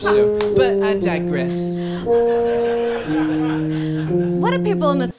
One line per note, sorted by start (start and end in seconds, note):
0.02 0.53 G#3
0.53 1.00 G3
1.00 2.02 F3
2.05 3.05 A#3
3.05 4.06 D#3
4.07 5.09 F3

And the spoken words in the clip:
so. But I digress. What do people in this